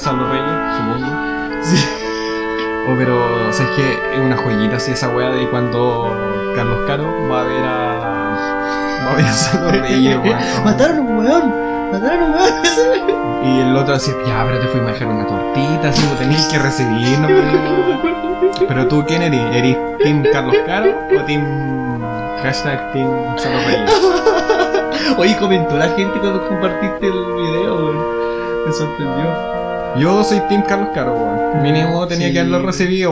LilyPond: <<
  \new Staff \with { instrumentName = "flute" } { \time 4/4 \tempo 4 = 60 a'4. b'8 cis''4 d''4 | e''4 d''2 c''4 | d''4 e''4 f''2 | g''4 f''4 dis''4 f''4 |
g''2 f''2 | g''2 f''2 | dis''4 f''4 dis''4 d''4~ | d''4 dis''4 g''4 f''4 | }
  \new Staff \with { instrumentName = "oboe" } { \time 4/4 e'4 fis'8 gis'8 a'2~ | a'2 b'4 a'4 | g'2 a'4 ais'4~ | ais'2 c''4 ais'4~ |
ais'4 c''2 ais'4~ | ais'2 b'4 ais'8 gis'8 | fis'4 b'8 ais'4 gis'8 ais'4~ | ais'2.~ ais'8 gis'8 | }
  \new Staff \with { instrumentName = "clarinet" } { \time 4/4 cis'4 d'4 e'4 fis'4 | g'4 fis'4 g'4 e'4 | d'4 c'2 d'4 | dis'4 f'4 g'4 f'4 |
dis'2. d'4 | dis'2. d'4 | dis'4. d'8 dis'4 f'4~ | f'4 ais4 dis'4 d'4 | }
  \new Staff \with { instrumentName = "bassoon" } { \time 4/4 a,4 a2 fis4 | cis4 d4 g4 a4 | b4 c'4 f4 ais4 | dis'4 d'4 c'4 d'4 |
dis'4 c'4 gis4 ais4 | dis2 gis4 ais4 | b8 ais8 gis8 ais8 b4 ais4~ | ais4 fis8 f8 dis4 ais4 | }
>>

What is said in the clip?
Salo Reyes, supongo. Sí. O pero, o sea, es que es una joyita así esa wea de cuando Carlos Caro va a ver a. Va a ver a Salo Reyes, weón. Mataron a un weón. Mataron a un weón. Y el otro decía, ya, pero te fuimos a dejar una tortita, así, tenías que recibirnos, mínimo. No me acuerdo. Pero tú, ¿quién eres? ¿Eres Team Carlos Caro o Team. Hashtag Team Salo Reyes? Oye, comentó la gente cuando compartiste el video, weón. Me sorprendió. Yo soy Team Carlos Caro, weón. Mínimo tenía Sí. que haberlo recibido,